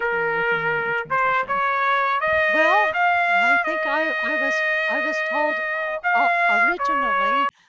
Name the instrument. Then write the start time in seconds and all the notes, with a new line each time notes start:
trumpet
0.00 A#4
1.10 C5
1.47 C#5
2.20 D#5
2.93 F5
3.64 D#5
6.03 F5
6.78 C#5